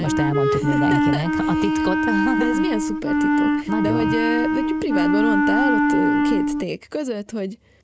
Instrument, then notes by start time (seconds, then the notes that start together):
clarinet
0.00 D#4
0.30 G#4
0.60 D4
1.20 D#4
3.01 D4
3.65 D#4
4.85 D4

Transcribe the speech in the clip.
most elmondtuk mindenkinek a titkot. De ez milyen szuper titok. Nagyon. De hogy, hogy privátban mondta el ott két ték között, hogy,